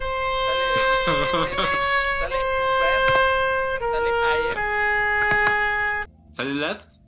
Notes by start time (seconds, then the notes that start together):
0.00 C5
1.50 C#5
2.30 C5
3.80 A#4
4.55 G#4